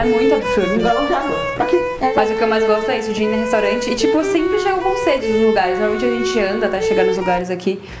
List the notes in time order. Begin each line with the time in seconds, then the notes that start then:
0.01 A4
0.41 B4
0.58 C#5
0.79 D5
1.20 C#5
1.58 B4
2.01 A4
3.20 B4
3.98 A4
4.21 G4
4.37 F#4
4.80 B4
5.21 A4
5.61 F#4
6.78 A4
7.20 A#4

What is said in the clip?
É muito absurdo. Um galão de água. Pra quê? Exato. Mas o que eu mais gosto é isso, de ir no restaurante. E, tipo, eu sempre chego com sede nos lugares. Normalmente a gente anda até chegar nos lugares aqui.